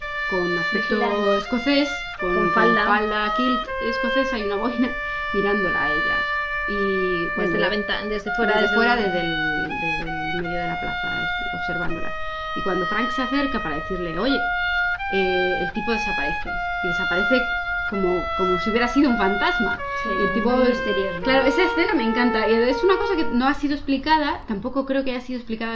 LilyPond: \new Staff \with { instrumentName = "oboe" } { \time 4/4 \tempo 4 = 82 d''4. dis''8 f''4 d''4 | dis''4 c''4 d''2~ | d''2.~ d''16 f''8.~ | f''16 fis''4 gis''8 fis''8 f''4.~ f''16~ |
f''16 dis''2.~ dis''16 f''8~ | f''8 g''4 gis''4 f''4.~ | f''8 e''4. f''4 cis''4 | c''4 ais'4 a'4 ais'4 | }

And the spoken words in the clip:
con aspecto escocés, con, Con falda. falda kilt escocesa y una boina, mirándola a ella. Y cuando- Desde la ventana, desde fuera. desde, fuera, el- desde el, desde el medio de la plaza, es- observándola. Y cuando Frank se acerca para decirle, oye, eh, el tipo desaparece. Y desaparece como, como si hubiera sido un fantasma. Sí, el tipo muy misterioso. Claro, esa escena me encanta. Y es una cosa que no ha sido explicada, tampoco creo que haya sido explicada